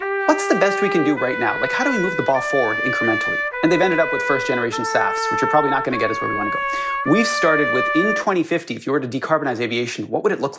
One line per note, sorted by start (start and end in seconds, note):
0.00 1.16 G4
1.16 2.33 B4
2.34 3.51 D5
3.52 4.70 B4
4.71 5.88 A4
5.91 7.05 C#5
7.05 8.22 D5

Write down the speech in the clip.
what's the best we can do right now? Like, how do we move the ball forward incrementally? And they've ended up with first generation SAFs, which are probably not going to get us where we want to go. We've started with in 2050, if you were to decarbonize aviation, what would it look